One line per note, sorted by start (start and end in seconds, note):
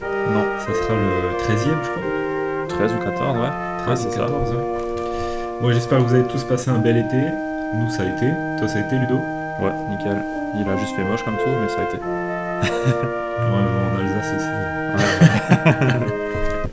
0.00 0.66 G3
0.00 0.67 G4
0.00 0.65 A#4
0.00 1.31 D#5
0.65 1.30 A3
0.65 2.00 F4
0.65 1.65 C5
1.30 1.97 A#3
1.30 1.98 D5
1.65 2.65 A#4
2.00 2.66 D#3
2.00 2.67 G4
2.00 3.32 C5
2.66 3.99 F3
2.66 6.67 F4
2.66 2.99 A4
2.99 3.32 C5
3.32 4.00 A4
3.32 3.97 D#5
3.97 6.66 A#3
3.97 10.65 A#4
3.97 6.64 D5
6.66 8.00 D#4
6.66 11.34 D#4
6.66 11.31 G5
8.01 9.98 D#3
9.98 10.31 D#4
10.33 10.66 D4
10.65 10.99 C4
10.65 11.99 C5
10.99 11.33 A#3
11.31 12.01 A3
11.31 14.01 F4
11.31 11.97 F5
12.00 12.68 F3
12.00 12.67 A4
12.00 12.67 D#5
12.67 13.34 A#3
12.67 16.00 A#4
12.67 13.98 D5
13.36 14.00 A#2
13.98 16.00 D#3
13.98 16.66 D#4
13.98 15.98 G5
16.00 16.66 G#3
16.00 16.66 C5
16.00 16.66 D#5